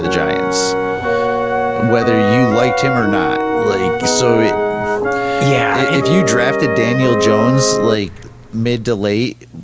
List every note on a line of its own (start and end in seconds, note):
0.00 1.00 F#3
0.00 1.00 C#4
0.00 1.02 A#4
0.00 2.01 F#5
1.01 2.01 A#3
1.01 4.00 F#4
1.01 2.02 C#5
2.01 2.49 B3
2.01 3.02 B4
2.01 2.51 D#5
2.49 2.99 C#4
2.49 3.01 F5
3.01 3.52 D#4
3.01 3.99 A#4
3.01 5.01 F#5
3.52 4.00 A#3
3.99 4.50 B3
3.99 5.00 D#4
3.99 5.99 G#4
4.50 5.00 G#3
5.01 5.98 C#4
5.01 6.98 C#4
5.01 6.00 F5
5.98 6.98 G3
5.98 7.00 A#4
5.98 8.00 D#5
6.98 8.02 G#3
6.98 7.98 C4
6.98 8.01 G#4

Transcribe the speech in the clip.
the Giants, whether you liked him or not. Like, so it, yeah, if you drafted Daniel Jones like mid to late